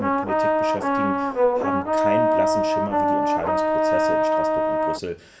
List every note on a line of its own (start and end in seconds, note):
0.00 0.26 C#4
0.27 0.80 D#4
0.81 1.34 C#4
1.34 1.60 B3
1.61 1.85 C#4
1.85 2.89 D#4
2.89 3.42 D4
3.47 4.99 D#4